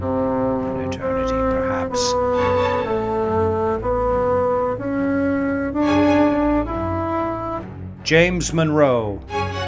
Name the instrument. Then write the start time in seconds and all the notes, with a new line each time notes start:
bassoon
0.00 C3
1.00 C4
1.90 B3
2.84 A3
3.81 B3
4.77 C#4
5.73 D4
6.65 E4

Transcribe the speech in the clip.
An eternity, perhaps. James Monroe